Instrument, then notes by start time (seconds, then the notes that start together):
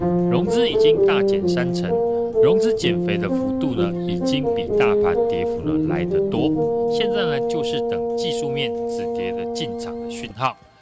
tuba
0.00 F3
0.46 A#3
0.72 A3
0.95 G3
1.42 F3
1.88 A#3
2.33 A3
2.83 F3
3.28 C4
3.76 F3
4.20 C4
4.43 A#3
4.69 G#3
5.14 A#3
5.63 D#3
5.87 F3
6.09 G3
6.34 D#3
6.55 A#3